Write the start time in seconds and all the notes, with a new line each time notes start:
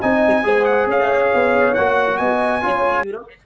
0.00 C4 D#4 D#5 G#5
0.43 G#3 G#4 C5
0.65 F#5
0.86 C#4 C#5 F5
1.34 B3
1.74 A#3 F#4 F#5
2.17 B3 D#5 G#5
2.61 C#4 F4 C#5